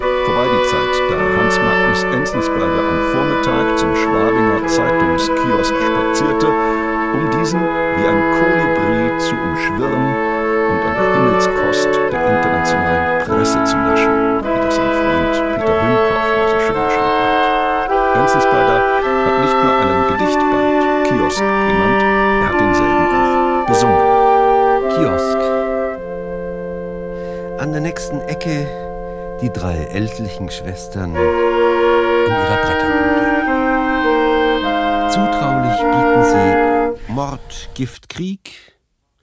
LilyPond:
<<
  \new Staff \with { instrumentName = "flute" } { \time 4/4 \tempo 4 = 52 d''2. cis''4 | b'4 cis''4. b'4.~ | b'8 cis''4 d''8 cis''8 b'4 a'8~ | a'8 e''2 fis''4 g''8~ |
g''8 a''2 ais''4 a''8~ | a''8 g''4 e''4 f''4.~ | f''2. cis''4 | g''2 f''2 | }
  \new Staff \with { instrumentName = "oboe" } { \time 4/4 b'4 a'4 b'4. a'8 | gis'8 b'4 a'4 gis'4.~ | gis'8 a'2 gis'4 e'8~ | e'8 b'4 cis''4 c''4 b'8~ |
b'8 e''4 d''2~ d''8~ | d''4. c''2~ c''8~ | c''2. ais'4~ | ais'4 c''2 ais'8 gis'8 | }
  \new Staff \with { instrumentName = "clarinet" } { \time 4/4 fis'2 e'2~ | e'1~ | e'4. fis'4 b4 cis'8~ | cis'8 e'4 a'2 g'8~ |
g'4. fis'4 g'4 f'8~ | f'8 g'2 a'4.~ | a'2. f'4 | dis'2. d'4 | }
  \new Staff \with { instrumentName = "bassoon" } { \time 4/4 b4 fis4 gis4 a4 | e8 gis8 a4. e4.~ | e8 a4 fis8 d8 e4 a,8~ | a,8 gis4 a4 dis'4 e'8~ |
e'8 c'4 d'4 g4 d'8 | c'8 ais4 c'4 f4.~ | f2. ais4 | dis'8 d'8 c'8 ais8 gis4 ais4 | }
>>